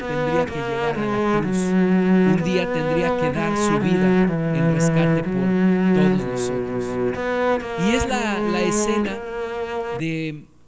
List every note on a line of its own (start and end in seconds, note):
0.00 0.48 B3
0.48 0.95 A#3
0.95 1.42 G#3
1.43 2.38 F#3
2.39 3.34 B3
3.34 3.81 G#3
3.81 4.28 F#3
4.28 5.23 E3
5.25 6.19 F#3
6.19 7.14 B2
7.15 7.60 B3
7.60 8.08 A#3
8.10 9.05 G#3
9.06 10.00 A#3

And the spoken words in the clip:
tendría que llegar a la cruz, un día tendría que dar su vida en rescate por todos nosotros. Y es la, escena de,